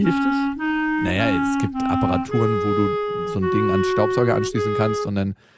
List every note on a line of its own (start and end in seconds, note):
0.00 0.55 C#4
0.55 1.12 D#4
1.14 1.70 C#4
1.70 2.26 C4
2.28 3.38 G#4
3.38 4.51 F#4
4.51 5.08 G#4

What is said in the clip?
Hilft es? Naja, es gibt Apparaturen, wo du so ein Ding an Staubsauger anschließen kannst und dann